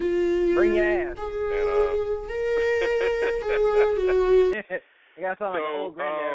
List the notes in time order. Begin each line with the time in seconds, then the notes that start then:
0.00 F4
1.16 G#4
2.28 A#4
3.42 G#4
3.96 F#4